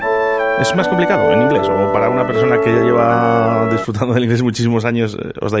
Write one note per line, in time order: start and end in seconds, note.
0.00 0.78 A3
0.00 0.77 E4
0.00 0.77 C#5
0.00 0.39 A5
0.39 0.75 G5
0.75 1.17 B3
0.75 2.32 D4
0.75 1.54 D5
0.75 1.52 F#5
1.20 1.57 A3
1.56 2.31 G3
1.56 2.28 B4
1.56 3.09 E5
2.28 2.69 A3
2.28 3.85 C#4
2.28 3.05 A4
2.71 3.09 G3
3.09 3.85 F#3
3.09 3.85 A#4
3.09 3.47 F#5
3.47 3.85 E5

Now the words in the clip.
¿Es más complicado en inglés? ¿O para una persona que ya lleva disfrutando del inglés muchísimos años eh, os da